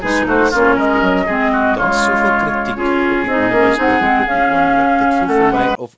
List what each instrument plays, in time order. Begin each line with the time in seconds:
0.00 bassoon G#3, clarinet D#4, oboe G#4, flute B4
0.25 bassoon A3, oboe F#4, flute C5
0.50 bassoon A#3, clarinet C#4, oboe F4, flute C#5
0.75 bassoon G#3, oboe A#4, flute D#5
1.02 bassoon F#3
1.26 bassoon G#3, clarinet C4, oboe G#4
1.52 oboe F#4
1.76 bassoon C#3, clarinet G#3, oboe F4, flute C#5
2.76 bassoon C#4, clarinet F4, oboe G#4
3.26 bassoon C4, clarinet D#4, flute D#5
3.51 bassoon A#3, clarinet C#4
3.75 bassoon C4, clarinet D#4, flute F#5
4.00 bassoon G#3, clarinet C4
4.26 clarinet C#4, bassoon C#4, flute F5
5.26 bassoon A3, oboe A4, flute F#5
5.52 bassoon G#3, oboe B4